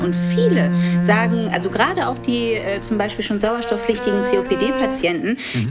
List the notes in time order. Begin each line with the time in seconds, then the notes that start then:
0.00 F3
1.57 A#2
3.42 A#3
3.96 B3
4.46 C4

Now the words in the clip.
Und viele sagen, also gerade auch die äh, zum Beispiel schon sauerstoffpflichtigen COPD-Patienten, mhm.